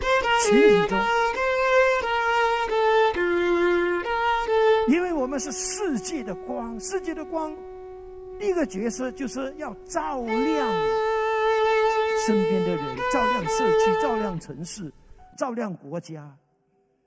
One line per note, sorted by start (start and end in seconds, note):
0.02 0.22 C5
0.22 0.44 A#4
0.44 0.88 G#4
0.89 1.34 A#4
1.35 2.01 C5
2.01 2.68 A#4
2.69 3.14 A4
3.15 4.04 F4
4.04 4.47 A#4
4.47 4.91 A4
4.91 10.27 F#4
10.27 12.96 A4
12.97 13.42 B4
13.44 14.34 A4